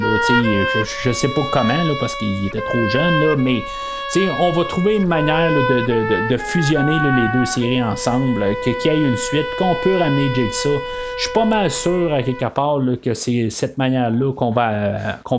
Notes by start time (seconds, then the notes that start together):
0.00 A#4
0.42 C5
0.85 C#5
2.57 C5
3.37 C#5
5.09 B4
5.89 A4
6.37 G#4
6.73 F#4
7.60 B4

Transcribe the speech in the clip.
Là, je ne sais pas comment, là, parce qu'il était trop jeune, là, mais on va trouver une manière de, fusionner les deux séries ensemble, qu'il y ait une suite, qu'on peut ramener Jigsaw. Je suis pas mal sûr à quelque part que c'est cette manière-là qu'on va, qu'on